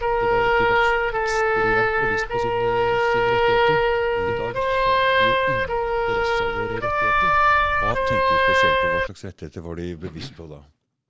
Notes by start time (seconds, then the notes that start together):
0.00 A#4
1.13 A4
2.29 A#4
4.54 C5
5.68 A#4
6.81 D5
7.94 C5